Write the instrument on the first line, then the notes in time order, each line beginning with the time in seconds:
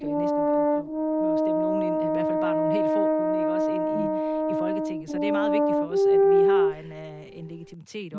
horn
0.00 D4
0.85 D#4
5.07 D4
5.90 G4